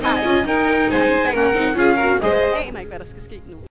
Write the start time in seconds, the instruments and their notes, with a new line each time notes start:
0.00 double bass C4, viola D#4, violin D#5, trumpet G#5
0.23 double bass C#4, viola F4
0.43 double bass D#4, viola D#4, violin A#4, trumpet G5
0.90 double bass G#3, violin C5, trumpet G#5
1.30 double bass A#3, viola C#4, violin A#4, trumpet F#5
1.53 double bass C4, viola D#4
1.74 double bass C#4, viola F4, violin G#4, trumpet F5
1.95 viola F#4, violin A#4
2.21 double bass G#3, viola G#4, violin C5, trumpet D#5